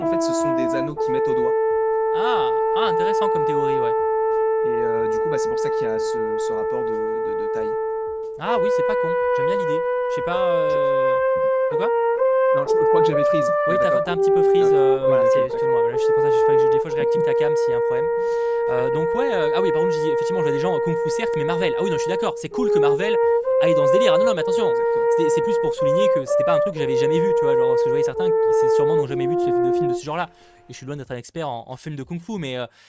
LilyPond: \new Staff \with { instrumentName = "horn" } { \time 4/4 \tempo 4 = 64 e'4 a'2.~ | a'1~ | a'4 b'2 c''4~ | c''8 ais'8 c''8 a'8 d''4 g'4 |
c''8 ais'8 a'4 ais'2~ | ais'1 | gis'8 ais'8 c''4 ais'4. c''8 | d''8 ais'4. a'4 f'4 | }